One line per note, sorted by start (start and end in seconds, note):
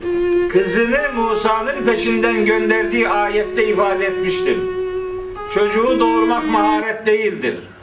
0.03 0.51 F4
0.52 0.95 A#4
0.95 1.68 G#4
1.73 1.95 F#4
1.95 3.40 F4
3.40 5.35 F#4
5.35 5.84 G#4
5.87 6.36 E4
6.37 6.82 D#4